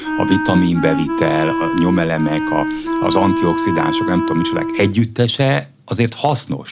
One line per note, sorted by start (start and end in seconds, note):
0.00 0.70 D#4
0.70 1.04 C#4
1.04 2.10 E4
2.11 2.82 D#4
2.82 4.93 E4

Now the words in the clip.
a vitaminbevitel, a nyomelemek, a, az antioxidánsok, nem tudom micsodák együttese azért hasznos.